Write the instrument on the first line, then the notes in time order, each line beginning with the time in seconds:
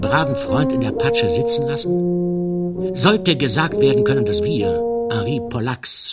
tuba
0.02 C#4
0.46 C4
0.94 A#3
1.83 F3
2.76 F#3
3.71 G#3
4.60 A#3